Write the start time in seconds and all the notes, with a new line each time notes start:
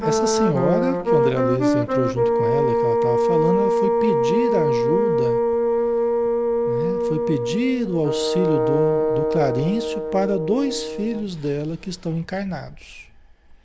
0.00 A3
0.53 F3
1.04 A#3
1.35 C4
1.58 D4
1.87 C4
2.15 A#3
8.02 D#3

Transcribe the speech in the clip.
essa senhora, que o André Luiz entrou junto com ela, que ela estava falando, ela foi pedir ajuda, né? foi pedir o auxílio do, do Clarencio para dois filhos dela que estão encarnados.